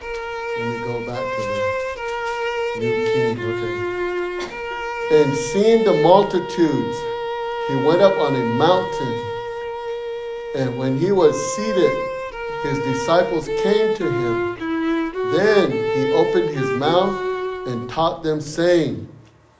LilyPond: \new Staff \with { instrumentName = "violin" } { \time 4/4 \tempo 4 = 107 ais'2 c''4. ais'8~ | ais'4 a'4 f'2 | ais'2 a'4 ais'4~ | ais'1~ |
ais'1 | c''2 ais'2 | a'4 f'4 e'4 fis'8 g'8 | a'4. g'8 fis'2 | }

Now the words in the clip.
Let me go back to the New King. Okay. And seeing the multitudes, he went up on a mountain. And when he was seated, his disciples came to him. Then he opened his mouth and taught them, saying,